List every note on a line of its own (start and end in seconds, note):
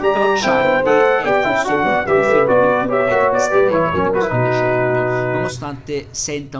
0.00 0.42 G3
0.00 0.41 G4
0.00 0.43 D5
0.00 0.42 A#5
0.41 0.61 C4
0.41 0.82 E4
0.41 1.23 C5
0.41 0.83 G5
0.61 0.81 B3
0.85 1.24 A3
0.85 1.26 A4
0.85 1.24 F#5
1.23 1.44 B3
1.23 1.44 G4
1.23 1.43 D5
1.23 1.65 G5
1.44 1.66 C#4
1.44 1.64 E4
1.44 1.64 E5
1.64 1.84 D4
1.64 2.05 F#4
1.64 1.85 A4
1.64 2.06 F#5
1.84 2.05 B3
1.84 2.05 D5
2.06 2.26 G3
2.06 2.47 G4
2.06 2.87 B4
2.06 2.47 E5
2.27 2.48 A3
2.47 3.10 B3
2.47 2.88 F#4
2.47 2.89 D5
2.87 3.09 G4
2.87 3.49 C#5
2.87 3.33 E5
3.10 3.31 A#3
3.10 3.50 F#4
3.31 3.52 B3
3.31 3.70 D5
3.50 3.69 G3
3.50 3.71 G4
3.50 3.91 B4
3.69 3.89 E3
3.69 3.93 E4
3.69 4.11 C#5
3.93 4.31 F#3
3.93 4.14 C#4
3.93 4.34 A#4
4.13 4.21 F#4
4.13 5.57 B4
4.21 4.30 E4
4.30 5.54 B2
4.30 5.53 D#4
4.30 5.57 F#4